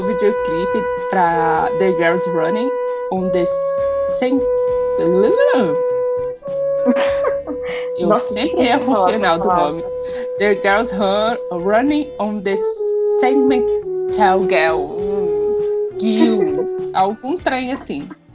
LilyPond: \new Staff \with { instrumentName = "horn" } { \time 4/4 \tempo 4 = 113 b'2~ b'8 ais'8 b'4~ | b'2 cis''2 | b'1 | cis''2 b'2~ |
b'1~ | b'2.~ b'8 a'8 | gis'2 fis'2 | gis'2 fis'2 | }